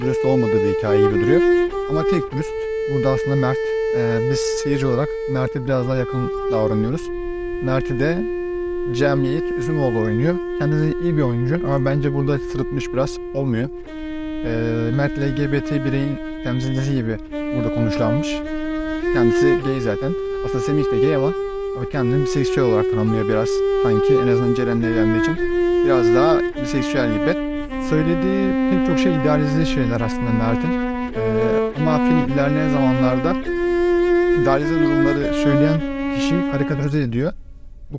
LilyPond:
\new Staff \with { instrumentName = "viola" } { \time 4/4 \tempo 4 = 52 a'8. g'16 f'8 g'8 a'2~ | a'4 g'4 f'2~ | f'1 | dis'2. d'4 |
dis'8 f'8 g'2 fis'4 | g'4. e'8 f'4 d'4 | c'2 b4 a8 b8 | c'4 f'4 e'8 d'8 cis'4 | }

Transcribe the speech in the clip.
dürüst olmadığı bir hikaye gibi duruyor. Ama tek dürüst burada aslında Mert. Ee, biz seyirci olarak Mert'e biraz daha yakın davranıyoruz. Mert'i de Cem Yiğit Üzümoğlu oynuyor. Kendisi iyi bir oyuncu ama bence burada sırıtmış biraz. Olmuyor. E, Mert LGBT bireyin temsilcisi gibi burada konuşlanmış. Kendisi gay zaten. Aslında Semih de gay ama kendini bir seksüel olarak tanımlıyor biraz. Sanki en azından Ceren'le evlendiği için biraz daha bir seksüel gibi. Söylediği pek çok şey idealize şeyler aslında Mert'in. Ee, ama film ilerleyen zamanlarda idealize durumları söyleyen kişiyi karikatürize ediyor. Bu